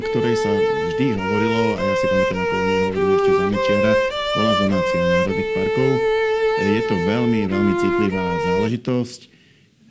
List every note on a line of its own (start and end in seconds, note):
0.01 1.17 A4
1.17 1.76 A#4
1.77 2.33 C5
2.33 2.92 A#4
2.94 3.52 G4
3.52 4.10 C5
4.10 4.69 D5
4.71 5.27 C5
5.27 7.48 A4
7.50 8.09 F4
8.10 8.68 A#4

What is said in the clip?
ktorej sa vždy hovorilo, a ja si pamätám, ako o nej hovorili ešte za Mečiara, bola zonácia národných parkov. Eh, je to veľmi, veľmi citlivá záležitosť